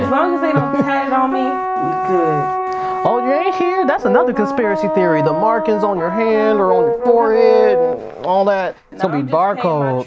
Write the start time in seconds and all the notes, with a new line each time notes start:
0.00 C#4
1.30 F#4
4.00 B3
4.32 C#4
4.61 D#4
5.99 E4
6.31 C#4
6.65 A#3
6.98 B3
7.18 C#4
7.31 B3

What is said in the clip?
As long as they don't tat it on me, we good. Oh, you ain't here? That's another conspiracy theory. The markings on your hand or on your forehead and all that. It's gonna be barcodes.